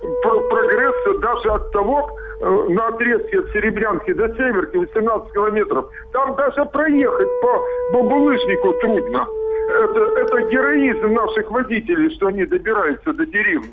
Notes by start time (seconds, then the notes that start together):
0.00 B4
1.13 A4
6.92 B4
9.24 A4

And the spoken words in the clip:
про- прогресса даже от того, э, на отрезке от Серебрянки до Северки, 18 километров. Там даже проехать по, булыжнику трудно. Это, это героизм наших водителей, что они добираются до деревни.